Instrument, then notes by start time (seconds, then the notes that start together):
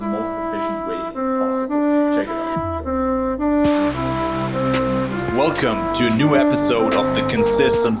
bassoon
0.00 E4
1.14 C4
1.68 D4
2.25 E4
2.84 C4
3.38 D4
3.94 E4
4.52 C4
5.10 F4
5.61 E4
6.17 D4
6.77 C4
7.34 A#3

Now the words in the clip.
and most efficient way possible. Check it out. Welcome to a new episode of the Consistent